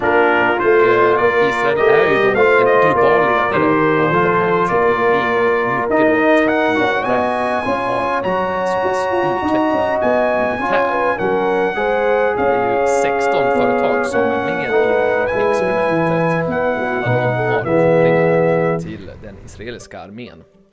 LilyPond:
<<
  \new Staff \with { instrumentName = "trumpet" } { \time 4/4 \tempo 4 = 102 ais'4 c''4 d''4 dis''4 | f''8 dis''8 d''4 c''2 | d''2 dis''4 fis''4 | gis''2 ais''2~ |
ais''4 gis''2 fis''4~ | fis''4 f''2. | fis''2 gis''2 | fis''2 e''2 | }
  \new Staff \with { instrumentName = "horn" } { \time 4/4 f'2 ais'2 | c''4 ais'2 a'4 | ais'1 | dis''4 cis''2. |
dis''2 cis''8 b'8 ais'4 | c''4 cis''2.~ | cis''4 b'2.~ | b'8 fis'8 b'8 a'8 gis'2 | }
  \new Staff \with { instrumentName = "trombone" } { \time 4/4 d'4 f'2 g'4 | f'2 g'4 f'4~ | f'2 dis'4. fis'8~ | fis'4 f'4 fis'2~ |
fis'2 f'4 cis'4 | gis'1 | cis'4 dis'4 e'2~ | e'4 dis'4 b2 | }
  \new Staff \with { instrumentName = "tuba" } { \time 4/4 ais4 a4 ais4 a8 g8 | a4 ais4 dis4 f4 | ais2 dis'4. cis'8 | b4 cis'4 fis4 fis'8 f'8 |
dis'8 cis'8 b4 cis'4 fis4 | gis4 cis'2 b4 | ais4 a4 gis8 fis8 e4 | b4 b,4 e2 | }
>>